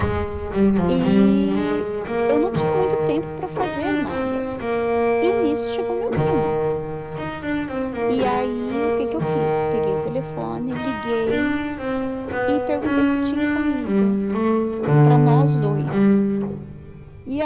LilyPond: \new Staff \with { instrumentName = "double bass" } { \time 4/4 \tempo 4 = 117 gis4 g8 f8 g4 gis4 | ais4 dis2 dis'8 d'8 | c'4 ais2. | dis2 dis'8 d'8 c'8 ais8 |
gis4 ais4 dis2~ | dis4 dis'4 d'4 c'4 | b4 cis'4 d'4 g4 | a4 d2 g4 | }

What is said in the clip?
E eu não tinha muito tempo para fazer nada. E nisso chegou meu primo. E aí o que que eu fiz? Peguei o telefone, liguei e perguntei se tinha comida para nós dois? E a